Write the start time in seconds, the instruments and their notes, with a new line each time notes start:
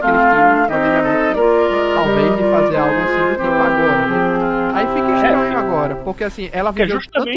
0.00 bassoon A3, clarinet C4, oboe F4, flute F5
0.33 clarinet D4
0.68 bassoon C4, clarinet D#4, oboe G4, flute D#5
1.03 oboe A4
1.34 bassoon A#3, clarinet F4, oboe A#4, flute D5
1.70 bassoon G#3
2.02 bassoon G3, clarinet G4, flute D#5
2.38 clarinet F4, flute D5
2.70 bassoon G#3, clarinet D#4, oboe G#4, flute C5
3.04 clarinet F4
3.36 bassoon E3, clarinet C4, oboe G4
3.73 flute A#4
4.05 bassoon F3, flute G#4
4.40 oboe F4
4.73 bassoon C3, oboe E4, flute G4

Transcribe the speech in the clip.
que eles tinham um planejamento de, talvez de fazer algo assim do tipo agora, né? Aí fica é, estranho é, agora, porque assim, ela viveu justamente...